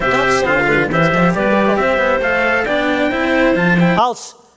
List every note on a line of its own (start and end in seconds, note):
0.00 0.43 C3
0.00 0.45 G4
0.00 0.66 C5
0.00 0.43 E5
0.45 0.90 D3
0.45 0.89 F4
0.45 0.89 F5
0.68 0.90 B4
0.90 1.11 E3
0.90 2.21 G4
0.90 1.35 C5
0.90 1.34 E5
1.11 1.34 F3
1.34 1.77 G3
1.34 1.79 B4
1.34 1.76 D5
1.76 1.98 C4
1.76 2.65 C5
1.76 2.20 E5
1.98 2.19 B3
2.19 2.64 A3
2.19 2.66 A4
2.19 2.65 F5
2.65 3.11 B3
2.65 3.11 D4
2.65 3.09 D5
2.65 3.54 G5
3.09 3.55 C4
3.09 3.55 E4
3.09 3.98 C5
3.55 3.99 F3
3.55 3.77 F4
3.55 3.79 A5
3.79 3.99 E4
3.79 3.99 G5